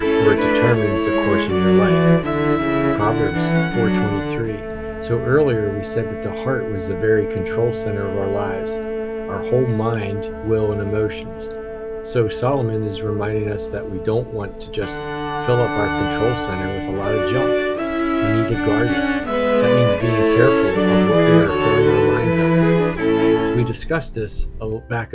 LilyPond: <<
  \new Staff \with { instrumentName = "violin" } { \time 4/4 \tempo 4 = 81 a'8 b'8 cis''4 d''4 e''4 | fis''2 e''2~ | e''1~ | e''1~ |
e''1 | fis''2. d''4 | e''4 fis''4 e''8 d''8 cis''4 | d''4 cis''8 b'4. a'4 | }
  \new Staff \with { instrumentName = "violin" } { \time 4/4 e'4 a'2.~ | a'1~ | a'1~ | a'1~ |
a'1~ | a'1~ | a'2 b'4 a'4~ | a'8 gis'8 a'4. gis'8 e'4 | }
  \new Staff \with { instrumentName = "viola" } { \time 4/4 cis'8 d'8 e'4 fis'4 e'4~ | e'8 d'16 cis'16 d'4 cis'2~ | cis'1~ | cis'1~ |
cis'1 | d'2. fis'4 | e'4 d'8 cis'8 b4 e'4 | d'8 e'8 fis'4 e'8. d'16 cis'4 | }
  \new Staff \with { instrumentName = "cello" } { \time 4/4 a4. gis8 fis8 e8 d8 cis8 | d8 e8 fis8 d8 a2~ | a1~ | a1~ |
a1 | d2. d'4 | cis'4 d'4 gis4 a8 cis'8 | fis8 e8 d4 e4 a,4 | }
>>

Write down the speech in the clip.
for it determines the course of your life." Proverbs 4:23. So earlier we said that the heart was the very control center of our lives, our whole mind, will and emotions. So Solomon is reminding us that we don't want to just fill up our control center with a lot of junk. We need to guard it. That means being careful of what we are filling our minds up with. We discussed this back